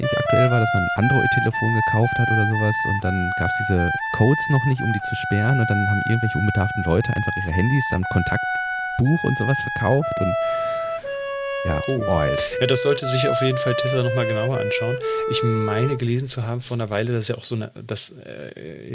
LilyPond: \new Staff \with { instrumentName = "clarinet" } { \time 4/4 \tempo 4 = 120 d''8 e''8 f''4 g''4 a''4 | g''4 a''4 fis''4. g''8 | a''4. g''8 fis''2~ | fis''2 gis''4 a''4 |
fis''2 gis''2 | e''2 cis''2 | d''4 b'4 e''4 d''4 | c''4 b'4 a'2 | }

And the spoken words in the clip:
irgendwie aktuell war, dass man ein Android-Telefon gekauft hat oder sowas und dann gab es diese Codes noch nicht, um die zu sperren und dann haben irgendwelche unbedarften Leute einfach ihre Handys samt Kontaktbuch und sowas verkauft und ja, oh. wild. Ja, das sollte sich auf jeden Fall Tesla nochmal genauer anschauen. Ich meine gelesen zu haben vor einer Weile, dass ja auch so eine, dass äh,